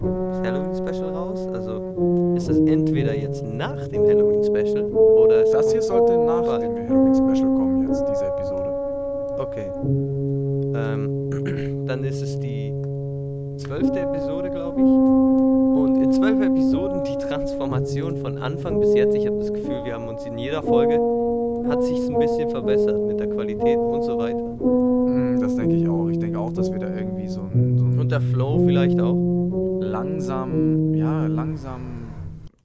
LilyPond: \new Staff \with { instrumentName = "tuba" } { \time 4/4 \tempo 4 = 61 fis2 f8 dis8 cis4 | gis4 a4 ais4 c'4 | cis'2 cis2~ | cis2 cis'4 c'4~ |
c'4 cis'4 cis4 gis4 | cis'4 ais4 b8 ais8 gis4 | ais4 b4 e4 fis4 | b,4 f4 fis4 dis4 | }